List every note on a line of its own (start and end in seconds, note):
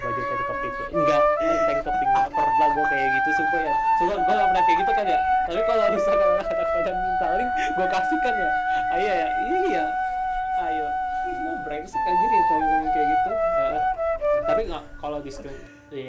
0.00 0.92 C#5
0.92 1.36 D5
1.36 1.82 E5
1.84 2.04 F#5
2.04 2.27 G5
2.32 2.75 A5
2.75 3.65 G5
3.65 4.11 A5
4.15 4.56 F#5
4.56 4.78 A5
4.78 5.01 G5
5.02 5.48 F#5
5.53 5.95 E5
5.95 6.41 D5
6.42 6.87 E5
6.87 11.91 F#5
11.93 12.59 A5
12.59 12.82 G5
12.82 13.28 F#5
13.28 13.72 E5
13.72 13.95 F#5
13.96 14.19 E5
14.20 14.42 D5
14.42 14.65 E5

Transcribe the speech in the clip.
baju tank top itu. Enggak tank top pink nggak pernah gue kayak gitu sumpah ya. Sumpah gue nggak pernah kayak gitu kan ya. Tapi kalau misalkan anak pada minta link gue kasih kan ya. Ayo ya iya ayo mau brengsek anjir ya komen komen kayak gitu Heeh tapi nggak kalau di di